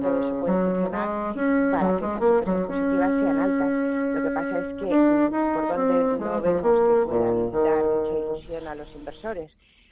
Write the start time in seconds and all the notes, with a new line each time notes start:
0.00 C#3
0.46 F#3
0.91 G#3
1.34 C#4
1.79 F#3
2.00 G#3
2.19 A#3
2.45 F#3
2.67 C#4
4.89 D4
5.31 D#4
5.75 C4
6.18 G#3
6.44 F3
6.62 A#3
7.09 A#2
7.52 D#3